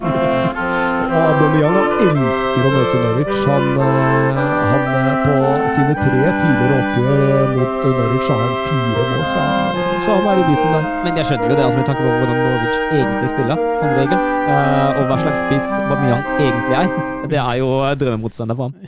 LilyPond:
<<
  \new Staff \with { instrumentName = "flute" } { \time 4/4 \tempo 4 = 111 f'4 a'4 c''4 d''4 | e''4 d''2 c''4 | d''4 e''4 fis''4 g''4~ | g''4 d''4 e''2~ |
e''4 f''4 gis''4 g''4 | f''2 g''2~ | g''4 f''4 g''4 dis''4 | d''2 c''2 | }
  \new Staff \with { instrumentName = "oboe" } { \time 4/4 c'4 f'4 g'4 a'8 b'8 | c''2 b'4 a'4 | g'2 a'4 b'4~ | b'2 c''2~ |
c''1~ | c''4 ais'2.~ | ais'4. gis'8 g'2 | gis'4 g'2. | }
  \new Staff \with { instrumentName = "clarinet" } { \time 4/4 a4 c'2 f'4 | g'4 a'4 g'8 f'8 e'4 | d'4 c'2 d'4~ | d'4 g'2.~ |
g'4 c'4 f'4 dis'4~ | dis'4 d'4 dis'2~ | dis'4. d'4. c'4~ | c'4. b8 dis'2 | }
  \new Staff \with { instrumentName = "bassoon" } { \time 4/4 f,4 f4 e4 d4 | c4 f4 g4 a4 | b4 c'4 a4 g4~ | g2 c'2~ |
c'8 ais16 c'16 gis8 g8 f4 c'8 ais8 | gis4 ais4 dis2 | g8 gis8 ais4 b4 c'4 | f4 g4 c2 | }
>>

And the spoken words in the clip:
og Aubameyang han elsker å møte Norwich. Han, eh, han, eh, På sine tre tidligere oppgjør eh, mot Norwich så har han fire mål, så han, så han er i dytten der. Men jeg skjønner jo det, altså med tanke på hvordan Norwich egentlig spiller, som regel. og hva slags spiss Aubameyang egentlig er. Det er jo drømmemotstander for ham.